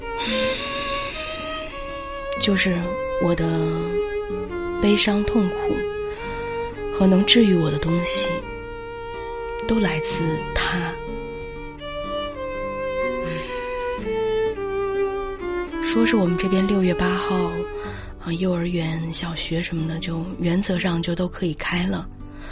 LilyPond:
\new Staff \with { instrumentName = "violin" } { \time 4/4 \tempo 4 = 107 ais'8 c''8 cis''4 dis''4 cis''4~ | cis''4 c''4 gis'2 | f'4 gis'2 ais'4 | gis'2 c''4 ais'4~ |
ais'1~ | ais'4 d''4 c''2 | b'4 a'4 g'4. f'8 | e'4 fis'4 gis'2 | }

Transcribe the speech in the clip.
就是我的悲伤痛苦。和能治愈我的东西，都来自他。说是我们这边六月八号，啊，幼儿园、小学什么的，就原则上就都可以开了，